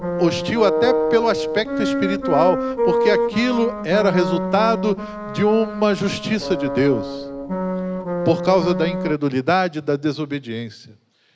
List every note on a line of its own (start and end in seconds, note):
0.00 0.53 F3
0.53 1.64 D#3
1.64 2.19 C#4
2.20 2.76 C4
2.76 3.30 A#3
3.30 3.86 G#3
3.90 4.96 F#3
4.96 6.35 G#3
6.39 7.48 C#3
7.48 8.03 F#3
8.03 8.58 F3
8.58 9.13 F#3